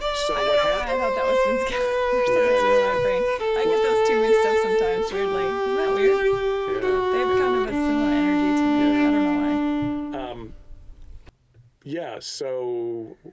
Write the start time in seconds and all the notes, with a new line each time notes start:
0.00 D5
0.86 C5
1.71 B4
3.39 A4
5.12 G4
6.81 F#4
7.69 D4